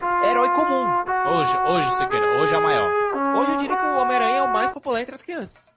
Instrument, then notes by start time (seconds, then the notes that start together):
trombone
0.00 F4
1.06 F#4
2.10 G#4
3.13 C#4
3.68 F#4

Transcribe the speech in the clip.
herói comum. Hoje, hoje, Siqueira, hoje é o maior. Hoje eu diria que o Homem-Aranha é o mais popular entre as crianças.